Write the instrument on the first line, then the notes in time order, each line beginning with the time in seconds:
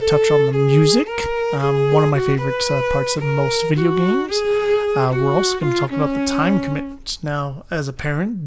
violin
0.00 A4
0.53 G#4
1.06 A#4
1.61 G#4
2.15 F#4
2.37 B4
3.20 A#4
3.76 F#4
4.28 G#4
5.11 F#4
5.61 F4
5.90 C#4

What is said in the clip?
touch on the music, um, one of my favorite uh, parts of most video games. Uh, we're also going to talk about the time commitment. Now, as a parent,